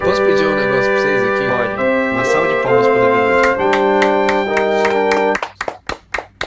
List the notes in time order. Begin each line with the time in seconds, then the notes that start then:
0.00 G3 G4 B4 D5
1.76 C4 C5 E5
2.26 A#3
2.66 A3 C4 F5
3.57 G3 D4 G5
4.47 D#4 A#4
4.92 D4